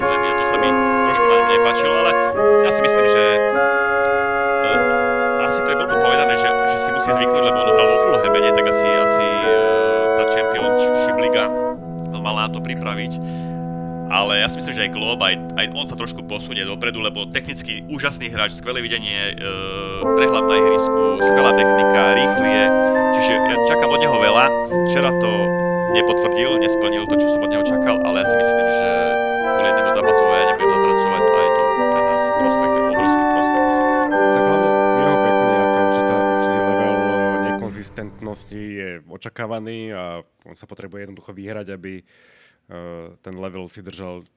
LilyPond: <<
  \new Staff \with { instrumentName = "trumpet" } { \time 4/4 \tempo 4 = 51 cis''2 dis''4 f''4~ | f''4 fis''4 dis''4 e''4 | fis''4. e''2~ e''8~ | e''1~ |
e''2 g''4. a''8 | ais''4 a''2. | g''4. a''8 ais''2 | a''4 g''2. | }
  \new Staff \with { instrumentName = "horn" } { \time 4/4 gis'4 ais'8 cis''4 c''8 cis''4~ | cis''2 b'2 | cis''4 b'4 gis'2~ | gis'1~ |
gis'4 a'4 b'4 c''4 | d''4 c''2 d''4~ | d''4 c''4 ais'8 c''8 d''4~ | d''8 c''8 b'2. | }
  \new Staff \with { instrumentName = "trombone" } { \time 4/4 f'2 gis'2~ | gis'4 fis'2 e'4~ | e'4 dis'4 b2~ | b1~ |
b4 c'4 d'4 dis'4 | f'1~ | f'4 e'8 fis'8 g'2 | fis'4 d'2. | }
  \new Staff \with { instrumentName = "tuba" } { \time 4/4 cis'8 c'8 ais4 gis4 cis'4 | b4 ais4 b8 a8 gis4 | a4 b4 e2~ | e1~ |
e4 a4 g4 c'4 | ais4 f4 f'8 e'8 d'8 c'8 | ais4. a8 g8 a8 b8 c'8 | d'4 g2. | }
>>